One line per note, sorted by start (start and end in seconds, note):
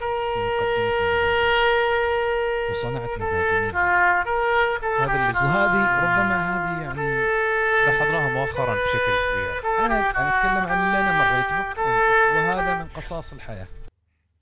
0.00 3.19 A#4
3.19 3.73 A4
3.73 4.25 F4
4.25 4.78 A#4
4.81 5.07 A4
5.07 5.33 G4
5.33 6.94 F4
6.96 8.54 A4
8.54 9.61 B4
9.63 9.89 A4
9.89 10.13 G4
10.13 10.67 F#4
10.67 11.74 G4
11.76 12.56 A4
12.56 12.83 G4